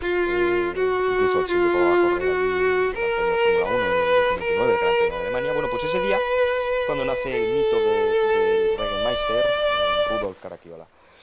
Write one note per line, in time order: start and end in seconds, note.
0.01 0.75 F4
0.75 1.48 F#4
1.48 2.20 F4
2.20 2.93 F#4
2.94 3.64 A#4
3.64 4.37 B4
4.40 5.10 A#4
5.10 7.29 B4
7.31 8.77 A4
8.77 10.24 D5